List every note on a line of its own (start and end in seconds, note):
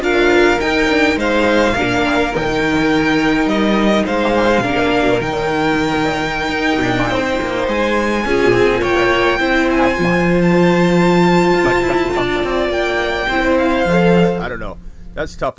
0.00 0.58 D4
0.00 0.58 F4
0.00 1.18 A#4
0.00 0.59 F5
0.59 0.88 D#4
0.59 1.16 D#4
0.59 1.17 G5
0.89 1.16 D4
1.16 1.74 G#3
1.16 1.73 D#4
1.16 1.74 C5
1.16 2.35 F5
1.74 2.33 A#3
1.74 2.32 D4
1.74 4.04 A#4
2.32 3.45 D#3
2.32 4.62 D#4
2.32 3.48 G5
3.45 4.03 G3
3.45 4.06 D#5
4.05 4.64 G#3
4.05 4.62 C5
4.05 5.21 F5
4.62 5.21 A#3
4.62 5.19 D4
4.62 7.07 A#4
5.21 6.49 D#3
5.21 8.23 D#4
5.21 7.66 G5
6.49 6.78 D#4
6.82 7.10 D4
7.08 7.39 C4
7.08 8.24 C5
7.41 7.67 A#3
7.67 8.25 G#3
7.67 8.83 G#5
8.25 8.52 C#4
8.25 9.39 F4
8.25 8.81 G#4
8.52 8.81 C4
8.81 9.39 A#3
8.81 9.39 C#5
8.81 9.69 G5
9.39 9.97 C4
9.39 9.95 E4
9.39 12.13 C5
9.70 10.41 G#5
9.95 11.53 F3
9.95 13.27 F4
10.41 12.71 A5
11.53 11.81 F4
11.81 12.10 E4
12.15 12.43 D4
12.15 13.28 D5
12.43 12.69 C4
12.69 13.26 A#3
12.69 13.57 G5
13.28 13.84 C4
13.28 13.88 E4
13.28 14.43 C5
13.57 14.44 F5
13.84 14.42 F3
13.84 14.46 A4